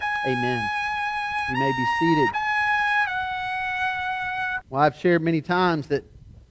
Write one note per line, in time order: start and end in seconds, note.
0.00 1.54 G#5
1.54 2.31 A#5
2.33 3.06 G#5
3.06 4.60 F#5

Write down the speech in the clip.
Amen. You may be seated. Well, I've shared many times that